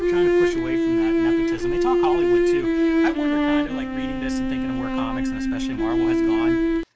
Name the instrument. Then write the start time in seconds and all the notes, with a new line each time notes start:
viola
0.00 F4
0.52 E4
1.59 F4
2.63 E4
3.14 D4
3.68 C4
5.78 E4